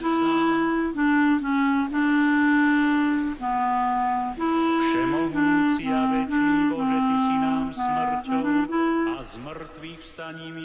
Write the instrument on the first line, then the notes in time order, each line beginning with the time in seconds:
clarinet
0.00 E4
0.94 D4
1.40 C#4
1.90 D4
3.39 B3
4.36 E4
5.31 D4
5.81 C4
6.27 D4
6.75 C4
7.74 B3
8.24 C4
8.42 D4
8.67 E4